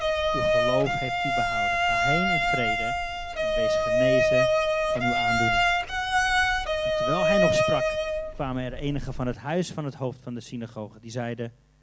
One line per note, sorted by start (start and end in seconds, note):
0.00 0.83 D#5
0.85 3.35 F5
3.35 5.00 D#5
5.00 5.83 F5
5.88 6.66 F#5
6.66 8.32 D#5